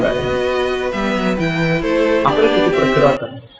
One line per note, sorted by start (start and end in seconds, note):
0.00 0.92 B3
0.00 1.82 B4
0.00 0.90 D#5
0.06 0.92 F#4
0.91 1.14 G3
0.91 1.37 B3
0.91 1.36 E5
1.14 1.37 F#3
1.37 1.82 E3
1.37 2.27 E4
1.37 1.81 G5
1.81 2.27 A3
1.81 2.24 A4
1.81 2.27 C5
2.24 2.72 B3
2.24 2.72 D4
2.24 3.15 G4
2.24 2.72 D5
2.72 3.17 C4
2.72 2.95 C4
2.72 3.17 E5
2.96 3.17 B3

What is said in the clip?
gak? Ya? akhirnya jadi pergerakan.